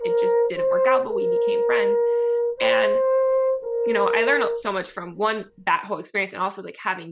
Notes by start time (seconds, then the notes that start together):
0.00 A#4
0.54 C5
1.09 A#4
2.57 C5
3.62 A#4